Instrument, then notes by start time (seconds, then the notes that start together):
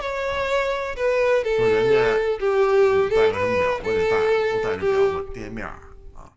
violin
0.00 C#5
0.96 B4
1.44 A4
2.40 G4
3.10 A4
3.33 B4
3.83 A4
4.79 G4